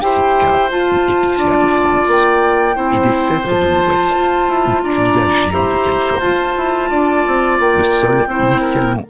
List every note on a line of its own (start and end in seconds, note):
0.00 0.71 E4
0.00 0.70 G4
0.00 1.39 C5
0.00 0.69 G5
0.70 2.74 F4
0.70 1.37 F4
0.70 2.09 A5
1.37 2.06 D4
1.37 2.75 D5
2.07 2.76 A#3
2.07 3.48 G5
2.74 3.45 C4
2.74 3.43 E4
2.74 4.82 C5
3.44 4.14 F3
3.44 5.51 F4
3.44 4.82 A5
4.15 4.48 F4
4.48 4.82 E4
4.82 5.51 D4
4.82 5.52 D5
4.82 6.20 A#5
5.51 6.19 E4
5.51 6.20 G4
5.51 6.90 C5
6.19 6.54 F4
6.19 8.28 F4
6.19 7.57 A5
6.57 6.90 E4
6.90 7.25 D4
6.90 8.28 D5
7.27 7.59 C4
7.59 8.26 A#3
7.59 8.97 G5
8.26 8.95 C4
8.26 8.97 E4
8.26 8.61 C5
8.61 8.95 A#4